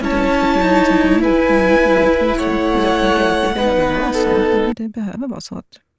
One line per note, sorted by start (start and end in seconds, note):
0.00 0.59 C#4
0.00 3.53 E4
0.00 1.21 C#5
0.00 1.21 A5
0.61 1.20 D#4
1.20 2.37 E4
1.20 2.37 B4
1.20 2.37 G#5
2.37 3.56 A3
2.37 3.55 C#5
2.37 4.72 F#5
3.55 4.72 B3
3.55 4.72 D#4
3.55 4.13 B4
4.13 4.72 A4